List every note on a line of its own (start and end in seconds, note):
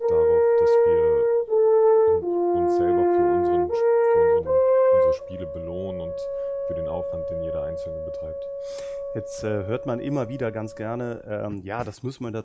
0.00 1.47 A#4
1.47 2.22 A4
2.22 3.69 F4
3.69 4.43 A#4
4.45 5.18 C5
5.18 11.29 C#5